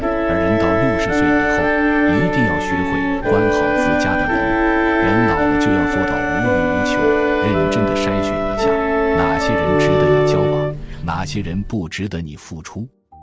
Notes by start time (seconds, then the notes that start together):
0.00 C#4 E4 A4 E5
1.07 D4 F#5
1.62 G5
2.14 F#3 A5
2.68 C#4
3.21 A3 D4 B4 G5
3.75 B3
4.27 C#4 E4 A4
5.35 D4 F#5
5.89 C#4
6.43 B3 B4
6.99 A3
7.52 G3 E5
8.56 A3 C#4 A4
9.39 D5
9.64 D3 F#4